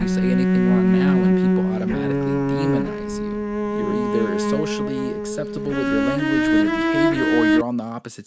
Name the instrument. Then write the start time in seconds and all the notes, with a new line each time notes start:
cello
0.00 F#3
1.92 C#3
2.84 G#3
5.71 C#4
6.18 D#4
6.66 E4
7.14 D#4